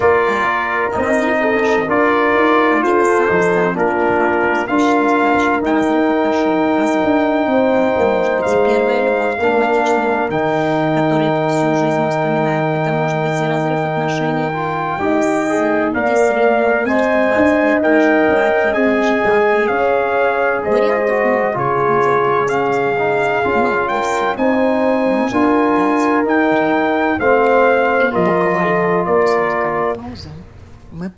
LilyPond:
<<
  \new Staff \with { instrumentName = "trumpet" } { \time 4/4 \tempo 4 = 64 d''4 dis''4 d''4 c''4 | ais'4 f''4 g''2~ | g''4 f''2 g''4~ | g''1~ |
g''4 f''4 gis''4 g''4 | gis''4 f''4 dis''4 cis''4 | f''4. g''8 gis''2 | g''4 f''4 dis''4 d''4 | }
  \new Staff \with { instrumentName = "horn" } { \time 4/4 ais'4. a'8 ais'4 a'4 | f'4 ais'2. | c''2 ais'2~ | ais'1 |
dis''4 d''4 dis''2~ | dis''4 cis''4 c''4 gis'4~ | gis'4. ais'8 c''4 ais'4~ | ais'4 c''4 ais'8 a'8 ais'4 | }
  \new Staff \with { instrumentName = "trombone" } { \time 4/4 f'4 dis'4 f'4. dis'8 | d'4 f'4 dis'2~ | dis'2 d'4 dis'4~ | dis'2.~ dis'8 f'8 |
g'8 gis'8 ais'4 c''4 ais'4 | gis'2~ gis'8 fis'8 f'4 | cis'8 dis'8 f'4 dis'4 f'4 | dis'4 c'4 f'2 | }
  \new Staff \with { instrumentName = "tuba" } { \time 4/4 ais4 c'4 d'8 dis'8 f'8 f8 | ais4 d'4 dis'4. d'8 | c'8 ais8 gis4 ais4 dis4~ | dis1 |
dis'4 ais4 c'8 d'8 dis'8 cis'8 | c'8 gis8 cis'4 gis4 cis4~ | cis4 cis'4 c'4 d'4 | dis'4 a4 f4 ais4 | }
>>